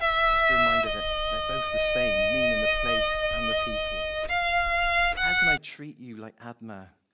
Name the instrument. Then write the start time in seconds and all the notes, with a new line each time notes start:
violin
0.00 E5
0.85 D#5
4.29 F5
5.16 F#5